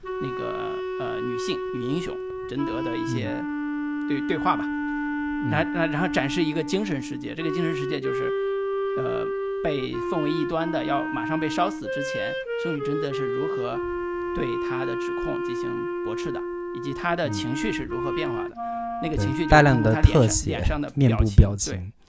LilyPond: \new Staff \with { instrumentName = "clarinet" } { \time 4/4 \tempo 4 = 94 fis'1 | e'4 d'2.~ | d'2.~ d'8 fis'8~ | fis'8 g'2. f'8~ |
f'8 dis'2 c''4 ais'8 | gis'8 g'4 f'2~ f'8~ | f'2. dis'4 | f'4 ais4 dis'2 | }